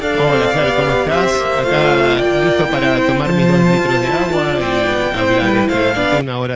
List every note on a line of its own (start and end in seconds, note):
0.00 0.27 D4
0.00 0.54 A4
0.00 1.08 D5
0.00 1.09 F5
0.27 0.54 C4
0.54 1.08 B3
0.54 1.63 G4
1.08 1.35 C4
1.08 2.17 C5
1.08 1.63 E5
1.35 1.62 A#3
1.62 2.16 A3
1.62 2.66 F4
1.62 2.17 F5
2.17 2.72 A#3
2.17 2.70 D5
2.17 3.23 G5
2.66 3.20 E4
2.66 4.31 C5
2.73 3.26 C4
3.23 3.77 F3
3.23 5.14 F4
3.23 4.59 A5
3.77 4.03 F4
4.03 4.30 E4
4.31 4.59 D4
4.31 5.12 D5
4.59 4.85 C4
4.59 5.68 G5
4.85 5.12 B3
5.14 5.41 C4
5.14 5.95 E4
5.14 5.42 C5
5.41 5.68 G3
5.41 5.68 B4
5.68 5.95 A3
5.68 5.94 C5
5.68 6.21 F5
5.94 6.21 B3
5.94 6.21 D4
5.94 6.21 D5